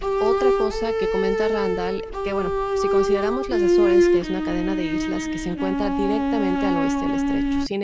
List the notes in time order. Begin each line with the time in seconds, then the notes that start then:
0.01 G4
0.70 A4
2.13 G4
3.50 F4
4.22 D#4
5.57 C#4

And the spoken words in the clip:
otra cosa que comenta Randall, que bueno, si consideramos las Azores, que es una cadena de islas que se encuentra directamente al oeste del estrecho. Sin